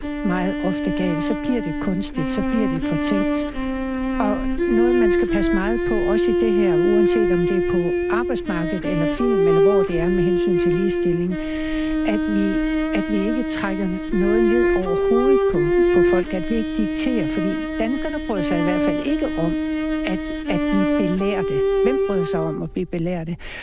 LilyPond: \new Staff \with { instrumentName = "viola" } { \time 4/4 \tempo 4 = 85 d'2. c'4 | d'4 c'4. f'4 e'8 | f'1 | dis'8 d'8 g'4 f'2 |
dis'1 | f'4 g'4 f'4 dis'4~ | dis'2 d'4 dis'4~ | dis'4 d'4 g'2 | }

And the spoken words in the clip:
meget ofte galt. Så bliver det kunstigt, så bliver det fortænkt. Og noget, man skal passe meget på, også i det her, uanset om det er på arbejdsmarkedet eller film, eller hvor det er med hensyn til ligestilling, at vi, at vi ikke trækker noget ned over hovedet på, på folk, at vi ikke dikterer, fordi danskerne bryder sig i hvert fald ikke om at, at blive belærte. Hvem bryder sig om at blive belærte?